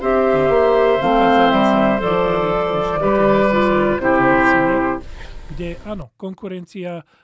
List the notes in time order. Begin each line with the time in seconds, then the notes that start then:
0.00 C4 G4 C5 E5
0.48 A#3
1.00 A3 C4 F5
1.50 G3 E5
1.98 F3 A4 D5
3.00 G3 G4 B4
3.51 F4
3.98 C3 E4 G4 C5